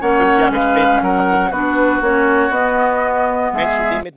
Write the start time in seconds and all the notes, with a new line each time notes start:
0.00 A#3 C#4 C#5 F#5
0.49 G#3 B4 F5
1.01 F#3 A#4 F#5
1.50 B3 D4 F#4 B4
2.01 A#3 C#4 C#5
2.49 B3 D#5
3.52 G#3 G#4 E5